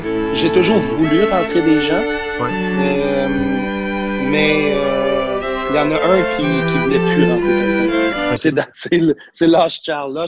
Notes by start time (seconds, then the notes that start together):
0.00 A2 C#4 E4 A4
1.00 A3 A4 E5
1.49 D4 F#5
2.47 F#3 A5
2.97 G3 B4 G5
4.44 G4 D5
5.40 C4 C5 E5
5.67 B3
5.92 A3 A4 F5
6.40 E3 G4 G5
6.64 B4
6.88 F3 A4 A5
7.16 F4
7.40 G3 B4 G5
7.64 E4
7.86 A3 C5 F5
8.11 B3 D4 D5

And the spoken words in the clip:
J'ai toujours voulu rentrer des gens. Ouais. Euh, mais euh, il y en a un qui ne voulait plus rentrer personne. C'est Lost Charles.